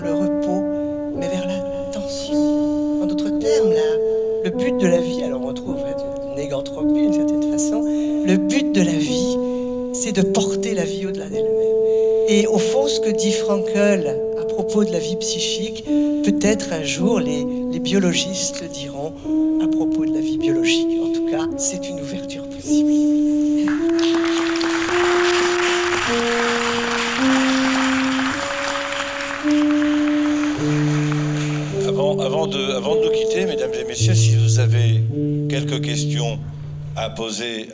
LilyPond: \new Staff \with { instrumentName = "tuba" } { \time 4/4 \tempo 4 = 53 d'4 cis'4 d'4 a4 | b4 cis'4 d'2 | b4 g4 a2~ | a2 d'8 cis'8 b4 |
cis'4 dis'4 e'4 cis'4 | d'4 e'4 f'4 ais4 | c'4 cis'4 d'4 d4 | g4 a4 a,4 d4 | }